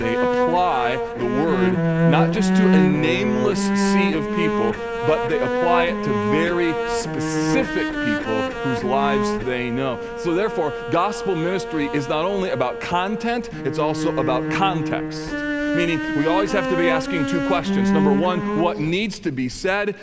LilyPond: \new Staff \with { instrumentName = "cello" } { \time 4/4 \tempo 4 = 102 b4 ais4 gis8 fis8 e4 | fis4 b,4 g4 gis4 | ais4 b4 gis4 ais4 | dis4 dis'8 d'8 c'8 ais8 gis4 |
ais1~ | ais2. dis4~ | dis2 d'4 dis'4 | c'4 cis'4 g4 gis4 | }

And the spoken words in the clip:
they apply the word not just to a nameless sea of people, but they apply it to very specific people whose lives they know. So, therefore, gospel ministry is not only about content, it's also about context. Meaning, we always have to be asking two questions. Number one, what needs to be said?